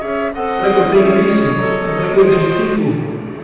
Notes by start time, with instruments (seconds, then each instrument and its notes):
0.00 bassoon C#4, clarinet G#4, oboe C#5, flute E5
0.34 bassoon C4, clarinet A4, oboe D#5, flute F#5
0.64 clarinet G#4
0.94 bassoon C#4, oboe C#5, flute E5
1.25 flute D#5
1.55 bassoon F#3, clarinet A4
2.16 bassoon G#3, clarinet G#4, oboe C5
2.47 clarinet F#4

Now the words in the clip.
Será que eu tenho isso? Mas será que eu exercito?